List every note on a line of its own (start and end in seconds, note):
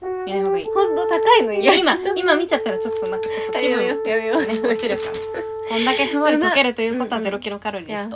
0.02 0.30 F#4
0.30 0.61 G4
0.63 1.52 A4
1.52 1.82 G4
1.88 2.48 F#4
2.48 6.48 A4